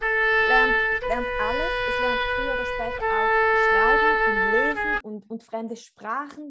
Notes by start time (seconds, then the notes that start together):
0.01 A4
1.01 B4
3.00 A4
4.75 G#4